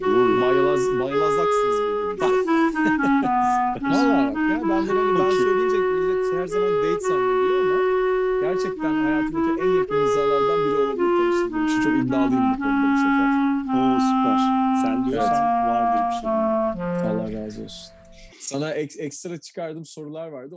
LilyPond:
\new Staff \with { instrumentName = "clarinet" } { \time 4/4 \tempo 4 = 111 fis'2 gis'2 | fis'8 e'8 dis'8 cis'8 b4 cis'4 | dis'8 e'8 fis'2. | gis'4 fis'2.~ |
fis'16 dis'4 e'8 fis'8 gis'4.~ gis'16~ | gis'16 f'4 dis'4 cis'8 c'8 cis'8.~ | cis'4~ cis'16 c'2~ c'8. | ais2 a4 f4 | }